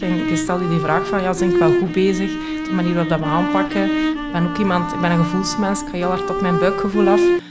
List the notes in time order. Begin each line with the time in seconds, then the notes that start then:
0.01 D#4
0.46 G4
1.37 F4
1.88 D#4
3.22 D4
3.70 D#4
4.14 D4
6.00 G4
6.93 F4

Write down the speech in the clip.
en je stelt je die vraag van, ja, ben ik wel goed bezig? De manier waarop dat we aanpakken. Ik ben ook iemand, ik ben een gevoelsmens, ik ga heel hard op mijn buikgevoel af.